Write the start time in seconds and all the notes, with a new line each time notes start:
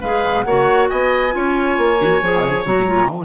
0.00 G#3 G#4 B4 F5
0.41 A#3 F#4 C#5 F#5
0.89 B3 D#5 G#5
1.30 C#4 F4 C#5
1.77 A#3
1.99 F#4
2.21 F3 G#4
2.65 F#3 F#4 A#5
2.87 F4